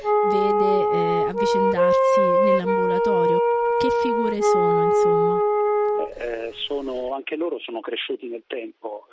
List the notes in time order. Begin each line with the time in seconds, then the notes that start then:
0.00 G#4
1.33 A#4
1.75 C5
2.63 A#4
4.36 G#4